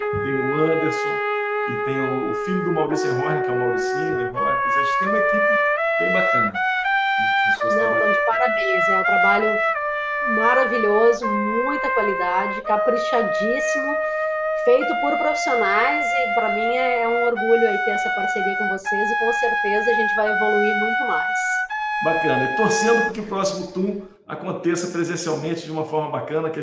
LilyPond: \new Staff \with { instrumentName = "trumpet" } { \time 4/4 \tempo 4 = 83 gis'1 | fis'2 cis''4 d''4 | e''4 fis''8 g''4 d''4 e''8~ | e''8 f''8 e''8 d''2 c''8~ |
c''4. dis''2~ dis''8~ | dis''8 f''2.~ f''8 | fis''2 gis''2 | fis''2 gis''2 | }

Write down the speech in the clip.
tem o Anderson e tem o, o filho do Maurício Enhorn, que é o Mauricinho Enhorn. A gente tem uma equipe bem bacana de pessoas Não, estão de parabéns. É um trabalho maravilhoso, muita qualidade, caprichadíssimo, feito por profissionais e para mim é, é um orgulho aí ter essa parceria com vocês e com certeza a gente vai evoluir muito mais. Bacana. E torcendo para que o próximo TUM aconteça presencialmente de uma forma bacana, que a